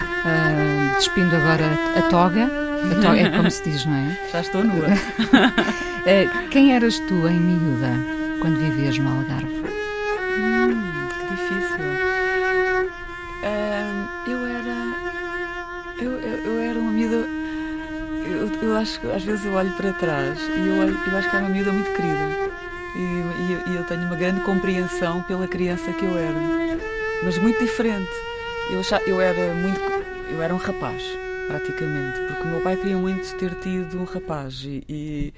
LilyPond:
\new Staff \with { instrumentName = "cello" } { \time 4/4 \tempo 4 = 56 f'8 g'8 f'8 e'8 d'4 g'4~ | g'4 f'4 dis'2~ | dis'4 gis'8 fis'8 f'4 fis'4 | f'2. dis'4~ |
dis'2 f'4 dis'8 f'8 | g'4 f'2. | e'4 a'4 ais'4 a'8 g'8 | fis'1 | }